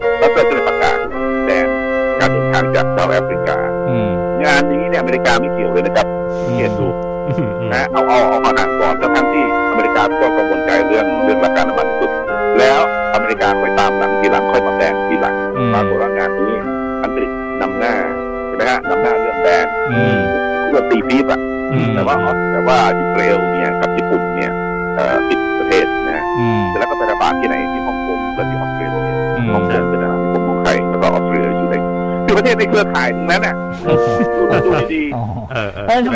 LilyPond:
<<
  \new Staff \with { instrumentName = "trumpet" } { \time 4/4 \tempo 4 = 55 f''4 e''4. f''4.~ | f''2.~ f''16 e''8.~ | e''16 f''4 g''2 f''8.~ | f''16 g''2 d''4 e''8.~ |
e''4~ e''16 f''4 g''8. f''16 e''8.~ | e''16 f''2~ f''8. g''4 | a''4 g''2 f''4~ | f''2. d''4 | }
  \new Staff \with { instrumentName = "horn" } { \time 4/4 cis''4 c''2.~ | c''1~ | c''16 ais'2 c''4.~ c''16~ | c''16 b'2. c''8.~ |
c''2~ c''16 d''4 c''8.~ | c''1~ | c''2~ c''8 ais'8 a'4~ | a'2. f'4 | }
  \new Staff \with { instrumentName = "trombone" } { \time 4/4 ais'8 gis'8 g'2 a'4~ | a'2.~ a'16 g'8.~ | g'16 f'4 dis'2 gis'8.~ | gis'16 d'2 g'4.~ g'16~ |
g'4~ g'16 a'4 g'4.~ g'16~ | g'16 a'2~ a'8. g'4 | f'2 e'4 c'4~ | c'2. ais4 | }
  \new Staff \with { instrumentName = "tuba" } { \time 4/4 ais4 c'4 c4 f4~ | f2.~ f16 c'8.~ | c'16 d'4 dis'8 d'8 c'8 ais8 gis8.~ | gis16 g2. c'8.~ |
c'16 b4 a4 b4 c'8.~ | c'16 f2~ f8. e'4 | f'4 c'4 c4 f4~ | f2. ais8 gis8 | }
>>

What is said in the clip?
บรัสเซลส์ก็เลยประกาศแบนการเดินทางจากเซาท์แอฟริกาอืมงานนี้เนี่ยอเมริกาไม่เกี่ยวเลยนะครับสังเกตดูอืมอืมนะเอาเอาเอาห่างๆก่อนทั้งทั้งที่อเมริกาก็กังวลใจเรื่องเรื่องราคาน้ำมันที่สุดแล้วอเมริกาค่อยตามหลังทีหลังค่อยมาแบนทีหลังอืมปรากฏว่างานนี้อังกฤษนำหน้าใช่ไหมฮะนำหน้าเรื่องแบนอืมปุ๊บปุ๊บเรื่องตีปี๊บอะอืมแต่ว่าออสแต่ว่าอิสราเอลเนี่ยกับญี่ปุ่นเนี่ยเอ่อปิดประเทศนะฮะอืมเสร็จแล้วก็ไประบาดที่ไหนที่ฮ่องกงและที่ออสเตรเลียอืมฮ่องกงเป็นอาณานิคมของใคร แล้วก็ออสเตรเลียอยู่ในคือประเทศในเครือข่ายทั้งนั้นน่ะดูดูดีอ๋อเออเออเอ้ย